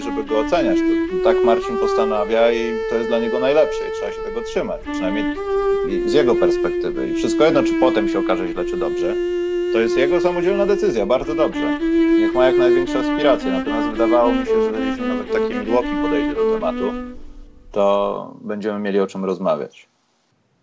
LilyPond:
\new Staff \with { instrumentName = "viola" } { \time 4/4 \tempo 4 = 112 cis'8 d'8 e'4 fis'4 g'4 | a'1~ | a'4 d'4 g'4 f'4~ | f'4 e'2. |
f'1~ | f'4 e'8 d'8 e'4 f'4 | d'4 c'8 d'8 e'8 c'8 a8 c'8 | b8 a8 b16 c'16 d'4 a8 b4 | }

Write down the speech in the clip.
żeby go oceniać. To, tak Marcin postanawia i to jest dla niego najlepsze i trzeba się tego trzymać, przynajmniej z jego perspektywy. I wszystko jedno, czy potem się okaże źle, czy dobrze, to jest jego samodzielna decyzja, bardzo dobrze. Niech ma jak największe aspiracje. Natomiast wydawało mi się, że jeśli nawet takie Milwaukee podejdzie do tematu, to będziemy mieli o czym rozmawiać.